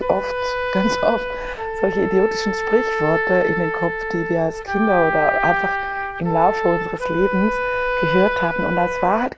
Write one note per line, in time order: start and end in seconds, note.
0.00 1.56 B4
1.57 4.65 A4
4.65 6.21 G4
6.24 7.00 A4
7.00 9.29 B4